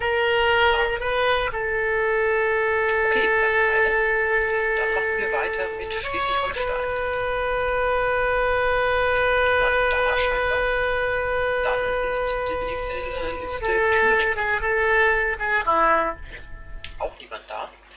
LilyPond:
\new Staff \with { instrumentName = "oboe" } { \time 4/4 \tempo 4 = 119 ais'2 b'4 a'4~ | a'1~ | a'1 | cis''4 b'2.~ |
b'1~ | b'1~ | b'2. a'4~ | a'8 gis'8 a'4. gis'8 e'4 | }